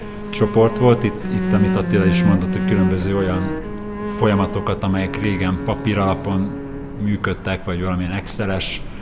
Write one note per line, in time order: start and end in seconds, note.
0.00 1.20 G#3
1.22 1.82 F#3
1.82 2.39 F3
2.39 2.99 F#3
3.02 3.62 D#3
3.62 4.79 G#3
4.79 7.19 C#3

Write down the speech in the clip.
csoport volt, itt, itt amit Attila is mondott, hogy különböző olyan folyamatokat, amelyek régen papír alapon működtek, vagy valamilyen Excel-es,